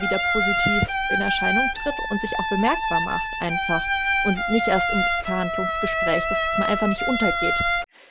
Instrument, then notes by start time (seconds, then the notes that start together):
violin
0.00 F5
0.87 G5
1.75 A5
3.48 G5
4.36 F5
5.24 E5
6.97 F5